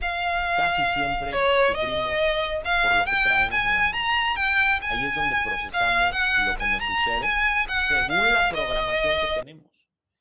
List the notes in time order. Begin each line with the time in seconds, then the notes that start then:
0.01 F5
1.32 C#5
1.74 D#5
2.64 F5
3.06 G5
3.51 G#5
3.93 A#5
4.36 G5
4.81 G#5
5.73 F5
6.12 F#5
6.59 G#5
6.80 A#5
7.22 G#5
7.68 F#5
8.09 F5
8.54 D#5